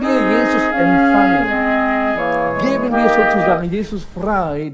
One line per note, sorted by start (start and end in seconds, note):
0.00 0.72 C4
0.00 0.72 D#4
0.00 2.90 G#4
0.00 0.72 D#5
0.72 1.42 C#4
0.72 1.46 C#4
0.72 1.44 F5
1.42 2.14 G#3
1.42 2.16 C4
1.42 2.17 D#5
2.14 2.86 E3
2.14 2.52 A#3
2.14 2.90 C#5
2.52 2.87 G#3
2.87 3.60 D#3
2.87 3.60 A#3
2.87 3.63 G4
2.87 3.63 D#5